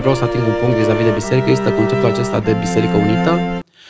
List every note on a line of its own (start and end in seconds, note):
0.00 0.62 A#3
0.00 1.22 F4
0.00 2.42 A#4
0.00 1.20 D5
0.62 1.22 A3
1.21 2.43 G3
1.21 2.42 G4
1.21 2.41 E5
2.42 3.62 F3
2.42 3.62 C4
2.42 3.62 A4
2.42 3.62 F5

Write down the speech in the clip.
vreau să ating un punct vis-a-vis de biserică, există conceptul acesta de biserică unită